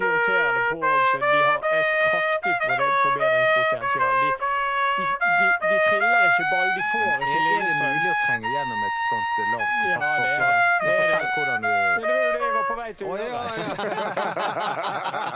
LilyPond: \new Staff \with { instrumentName = "trumpet" } { \time 4/4 \tempo 4 = 150 ais'2 c''4 d''4 | dis''2 f''8 dis''16 f''16 cis''4 | dis''4. cis''8 c''4 cis''4~ | cis''4 f''4 dis''4 f''4 |
fis''4 gis''4 ais''4 gis''4~ | gis''4 ais''2. | gis''4 fis''4 f''4 dis''4 | fis''4 f''4 dis''4 cis''4 | }